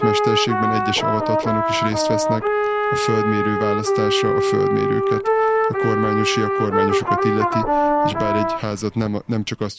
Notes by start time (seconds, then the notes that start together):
0.00 G#4
0.48 F#4
0.99 E4
1.20 D#4
1.45 E4
1.92 D#4
2.41 G#4
3.84 G4
5.24 A4
5.73 G4
6.71 A4
6.89 G4
7.06 F4
7.17 G4
7.40 F4
7.51 E4
7.66 D4
8.13 E4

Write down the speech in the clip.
mesterségben egyes avatatlanok is részt vesznek, a földmérő választása a földmérőket, a kormányosi a kormányosokat illeti, és bár egy házat nem, nem csak azt